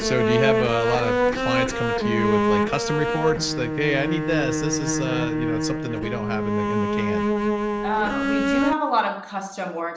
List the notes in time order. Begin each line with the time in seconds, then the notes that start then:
0.00 A3
0.65 A#3
0.99 B3
1.35 C4
1.69 A#3
2.00 G#3
2.67 A#3
3.37 D#3
6.02 G#3
8.10 C#4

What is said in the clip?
So, do you have a, lot of clients coming to you with like custom reports? Like, hey, I need this. This is, uh, you know, it's something that we don't have in the in the can. Um, we do have a lot of custom work.